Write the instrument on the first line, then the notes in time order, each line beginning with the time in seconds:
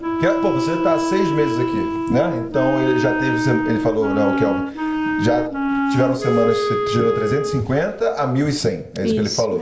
clarinet
0.00 E4
2.51 D#4
3.98 C#4
4.74 D#4
5.50 C#4
6.18 G#4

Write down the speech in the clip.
que- pô, você tá há seis meses aqui, né? Então ele já teve, ele falou, né, o Kelvin, já tiveram semanas que você tirou 350 a 1.100, é isso, que ele falou.